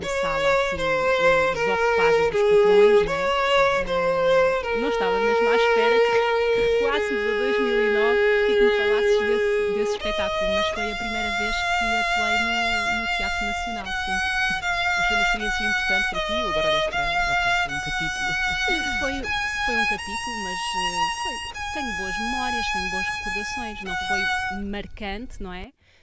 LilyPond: \new Staff \with { instrumentName = "violin" } { \time 4/4 \tempo 4 = 78 cis''4 c''4 ais'4 gis'4 | cis''4 c''4 ais'2~ | ais'4 gis'2.~ | gis'4 dis''4 f''2~ |
f''2 fis''4 f''4 | fis''4 dis''4 f''4 fis''4~ | fis''4 gis''4 ais''2 | gis''2. fis''4 | }